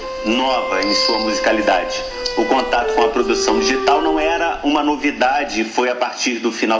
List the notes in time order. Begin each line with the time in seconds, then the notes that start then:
0.00 C5
2.09 B4
2.80 A4
3.13 G4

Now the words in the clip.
nova em sua musicalidade. O contato com a produção digital não era uma novidade, foi a partir do final